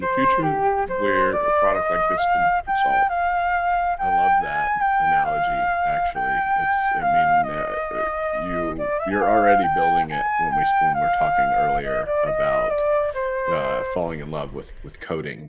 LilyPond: \new Staff \with { instrumentName = "flute" } { \time 4/4 \tempo 4 = 137 c''4 g'4 c''4 d''4 | dis''4 f''4 g''4 f''4~ | f''4 g''4 gis''4 g''4 | f''2 g''2 |
f''4 dis''2. | d''8 e''16 gis''16 f''4 g''4 gis''4 | g''4 f''2 dis''8 d''8 | dis''4 d''4 c''2 | }